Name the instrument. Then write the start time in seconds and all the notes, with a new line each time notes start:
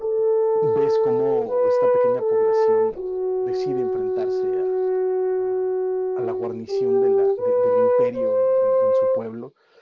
horn
0.00 A4
1.47 B4
2.18 A4
2.96 F#4
6.67 G4
7.37 B4
8.13 C5